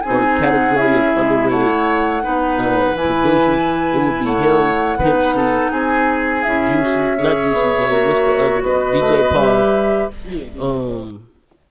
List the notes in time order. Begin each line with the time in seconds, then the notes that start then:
0.00 C4 D#4 G#4 G#5
0.41 F#5
0.76 C#4 E4 E5
1.15 G#3
1.49 A3 C#5 F#5
2.22 B3 D#4 B4
2.94 E3 E4 G#5
4.23 A3 C#5 F#5
4.96 B3 D#4 B4
5.35 A4
5.71 C4 G#4 G#5
6.42 C#4 E4 E5
6.80 F#4
7.17 G#4 C#5
7.52 B3
7.89 A#3 F#4
8.61 B3 B4 D#5
8.99 A3
9.19 B3
9.34 G3 G4 E5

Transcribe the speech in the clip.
or category of underrated uh producers, it would be him, Pimp C, Juicy, not Juicy J. What's the other one? DJ Paul. Yeah, DJ Paul. Um,